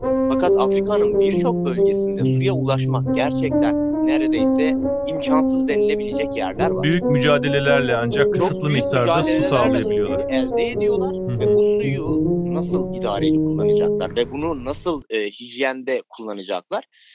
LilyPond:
\new Staff \with { instrumentName = "tuba" } { \time 4/4 \tempo 4 = 137 c'4 g4 gis8 g8 f4 | g4 c2 c'4 | d'4 dis'4 c'4 cis'4 | c'4 gis4 cis'4 fis4 |
b4 cis'8 b8 ais8 gis8 fis4 | cis'4 dis'8 cis'8 c'8 gis8 cis'8 c'8 | ais8 gis8 fis4 gis4 cis8 dis8 | f4 fis4 dis4 gis4 | }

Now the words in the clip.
Fakat Afrika'nın birçok bölgesinde suya ulaşmak gerçekten neredeyse imkansız denilebilecek yerler var. Büyük mücadelelerle ancak kısıtlı miktarda su sağlayabiliyorlar. elde ediyorlar Hı-hı. ve bu suyu nasıl idareli kullanacaklar ve bunu nasıl e, hijyende kullanacaklar?